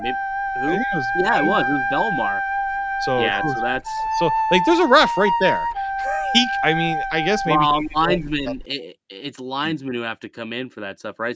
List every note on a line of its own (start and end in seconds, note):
0.00 3.81 G5
3.84 4.78 A5
4.78 5.73 A#5
5.74 7.64 G5